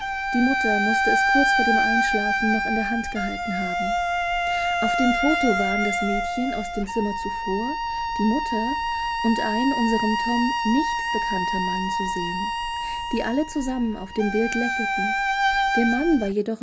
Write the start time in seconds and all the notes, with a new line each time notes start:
0.00 G5
3.15 F5
6.86 A#5
14.18 G5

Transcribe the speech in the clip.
Die Mutter musste es kurz vor dem Einschlafen noch in der Hand gehalten haben. Auf dem Foto waren das Mädchen aus dem Zimmer zuvor, die Mutter und ein unserem Tom nicht bekannter Mann zu sehen, die alle zusammen auf dem Bild lächelten. Der Mann war jedoch